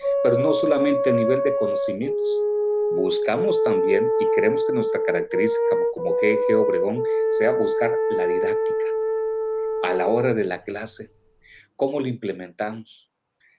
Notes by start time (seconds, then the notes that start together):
0.00 C#5
2.00 G#4
3.33 A4
5.30 A#4
5.96 B4
6.94 A4